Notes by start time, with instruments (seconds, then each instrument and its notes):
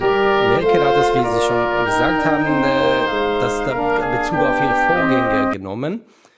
0.00 tuba G3, saxophone G4, oboe A#4, flute D5
0.60 tuba A3, saxophone F4, oboe C5, flute F5
1.22 tuba A#3, oboe A#4, flute D5
1.85 saxophone D#4, tuba D#4, flute G5
2.18 tuba D4
2.45 tuba C4, oboe C5
2.80 tuba A#3
3.07 tuba G#3, flute F5
3.69 tuba A#3, saxophone D4, oboe A#4
4.00 oboe G#4
4.31 tuba B3, oboe G4, flute G5
4.95 saxophone C4, tuba C4, flute D#5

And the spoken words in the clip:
äh, Merkel hat das, wie Sie schon gesagt haben, äh, das da Bezug auf ihre Vorgänger genommen.